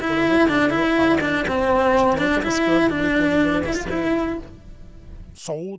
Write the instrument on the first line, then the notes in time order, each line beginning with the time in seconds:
cello
0.00 E4
0.48 D4
0.70 E4
1.20 D4
1.47 C4
2.18 D4
2.42 E4
2.89 D4
3.65 E4
3.74 F4
3.89 E4